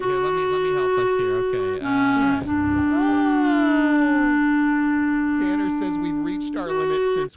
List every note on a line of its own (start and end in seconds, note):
0.00 1.80 F#4
1.80 2.41 C#4
2.44 6.66 D4
6.66 7.26 F#4